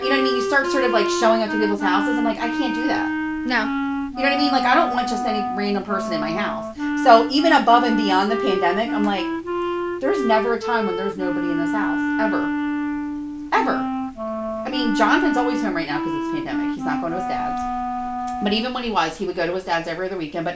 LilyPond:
\new Staff \with { instrumentName = "clarinet" } { \time 4/4 \tempo 4 = 102 g'4 f'4. dis'8 d'4 | dis'2 cis'4 b4~ | b2 a4. d'8~ | d'8 cis'8 d'4 g'4 d'8 e'8 |
f'4 g'4 a'4 d'4~ | d'2. c'4 | a4 d'2 e'4 | d'8 c'8 b2. | }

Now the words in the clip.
You know what I mean? You start sort of like showing up to people's houses. I'm like, I can't do that. No. You know what I mean? Like I don't want just any random person in my house. So even above and beyond the pandemic, I'm like, there's never a time when there's nobody in this house ever, ever. I mean, Jonathan's always home right now because it's pandemic. He's not going to his dad's. But even when he was, he would go to his dad's every other weekend, but